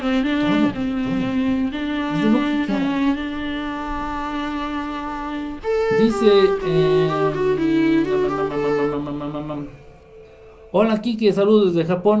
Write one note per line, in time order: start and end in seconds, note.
0.00 0.23 C4
0.23 0.72 D4
0.73 1.71 C4
1.72 2.68 D4
2.68 3.15 C#4
3.15 5.59 D4
5.63 6.10 A4
6.10 6.58 G4
6.61 7.08 F#4
7.08 7.33 G4
7.34 7.57 F#4
7.57 8.05 E4
8.05 8.29 F#4
8.29 8.51 G4
8.51 9.00 A4